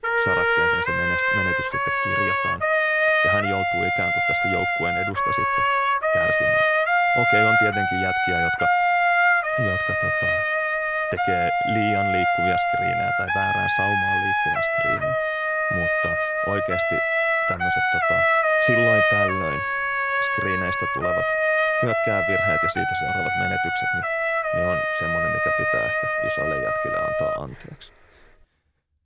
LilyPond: \new Staff \with { instrumentName = "trumpet" } { \time 4/4 \tempo 4 = 70 ais'4 c''4 cis''4 dis''4 | f''2 cis''4 dis''4 | f''4 fis''4 f''4 dis''4~ | dis''4 f''2~ f''8 gis''8~ |
gis''4 e''8 dis''2 e''8~ | e''8 fis''8 e''8 dis''4 cis''4.~ | cis''8 dis''4 e''4 fis''4. | e''8 dis''2.~ dis''8 | }